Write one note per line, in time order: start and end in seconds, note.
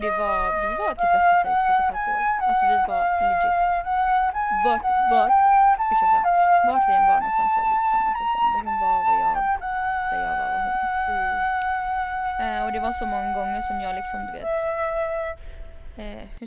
0.00 0.95 D#5
0.97 1.43 F5
1.43 1.91 F#5
1.93 2.39 G#5
2.39 2.87 F#5
2.88 3.83 F5
3.83 4.31 F#5
4.33 4.81 G#5
4.81 5.28 F#5
5.28 5.76 G5
5.78 6.24 A5
6.24 6.72 F5
6.72 7.20 G5
7.20 8.13 A5
8.13 8.61 A#5
8.65 9.34 A5
9.34 9.58 G5
9.60 14.40 F#5
14.40 15.36 E5